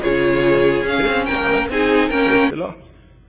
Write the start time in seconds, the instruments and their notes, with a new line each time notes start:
0.00 cello C#3, viola F4, violin G#4 C#5
0.82 cello C#4, viola C#4, violin F5
1.06 cello C4
1.25 cello A#3, violin A#4 G5
1.69 cello C4, viola D#4, violin G#4 G#5
2.08 cello A#3, viola C#4, violin A#4 G5